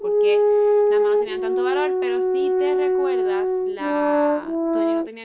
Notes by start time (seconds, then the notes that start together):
0.00 G#4
1.27 F#4
3.79 D4
4.43 E4